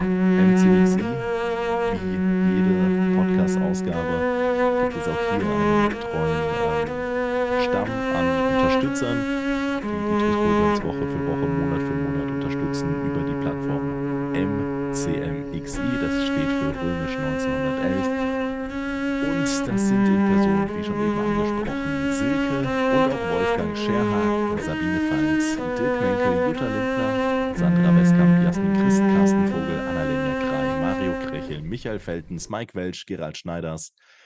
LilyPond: \new Staff \with { instrumentName = "cello" } { \time 4/4 \tempo 4 = 61 fis4 ais4 fis2 | b4 ais8 gis8 ais4 b4 | c'4 cis'4 gis4 cis4~ | cis1 |
cis'4 c'2 cis'4 | g4 gis4 cis'4 c'8 ais8 | gis4 dis'4 b4 c'4 | f4 g4 c'2 | }